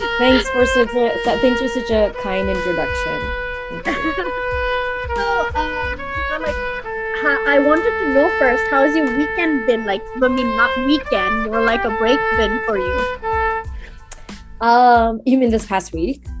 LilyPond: \new Staff \with { instrumentName = "oboe" } { \time 4/4 \tempo 4 = 141 ais'4 c''4 ais'2~ | ais'4 b'2.~ | b'4 cis''4 b'2 | ais'4 b'4 cis''4 b'4 |
a'1~ | a'1 | c''2 d''4 c''8 g'8 | a'2 b'4 a'4 | }